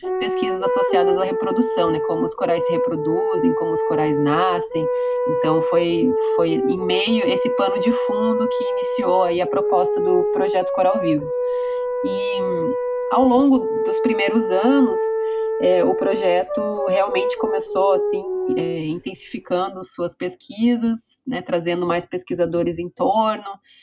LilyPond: \new Staff \with { instrumentName = "horn" } { \time 4/4 \tempo 4 = 102 fis'4 b'8 g'8 a'2 | b'4 a'2. | b'2 a'4 g'8 a'8 | b'1 |
gis'2 cis''4 b'4~ | b'2. a'4~ | a'1 | d''8 cis''8 b'8 a'8 gis'4 fis'4 | }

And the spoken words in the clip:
pesquisas associadas à reprodução, né? Como os corais se reproduzem, como os corais nascem. Então, foi, foi em meio esse pano de fundo que iniciou aí a proposta do projeto Coral Vivo. E ao longo dos primeiros anos, é, o projeto realmente começou assim é, intensificando suas pesquisas, né, trazendo mais pesquisadores em torno.